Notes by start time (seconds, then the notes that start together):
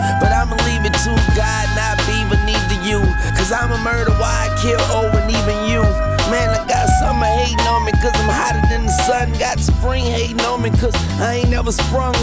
0.00 G5
0.47 G#5
3.99 D#5
4.86 E5
5.31 D#5
6.20 E5
6.65 F#5
7.03 G#5
7.52 A#5
7.83 G#5
8.83 F#5